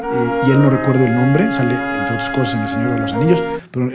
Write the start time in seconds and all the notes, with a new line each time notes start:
0.00 A#3 C#4 A#4 F#5
0.26 F5
0.45 C4 D#4 D#5
0.70 G#4
0.93 C#4 F5
1.76 C#3
2.70 C#4
3.12 A#3 A#4